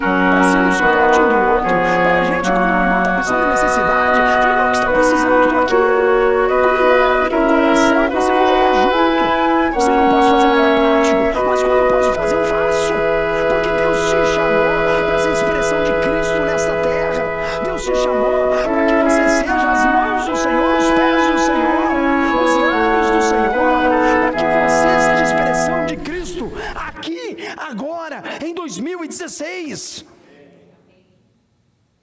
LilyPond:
<<
  \new Staff \with { instrumentName = "flute" } { \time 4/4 \tempo 4 = 74 ais'4 b'4 cis''2 | dis''2 b'4 cis''4 | dis''4 e''4 fis''4 gis''4 | fis''4 e''4 dis''4 e''4~ |
e''1~ | e''2 dis''4 e''4 | fis''4 gis''2. | fis''2 e''2 | }
  \new Staff \with { instrumentName = "oboe" } { \time 4/4 fis'2 gis'4 fis'4~ | fis'1 | b'4 ais'4 b'2 | cis''2 b'2~ |
b'1~ | b'2. a'8 gis'8 | fis'4 b'2 cis''4~ | cis''4 b'8 a'8 gis'2 | }
  \new Staff \with { instrumentName = "clarinet" } { \time 4/4 cis'4 b2 ais4 | b2 dis'4 fis'4~ | fis'4 e'4 fis'4 e'4 | cis'2 fis'4 gis'4~ |
gis'1~ | gis'2 fis'4 e'4 | b4 e'2.~ | e'4 dis'4 b2 | }
  \new Staff \with { instrumentName = "bassoon" } { \time 4/4 fis4 dis4 f4 fis4 | b,2 b4 ais4 | b4 cis'4 dis'4 e'4 | ais2 b4 e4~ |
e1~ | e2 b4 cis'4 | dis'4 e'4. dis'8 cis'8 b8 | a4 b4 e2 | }
>>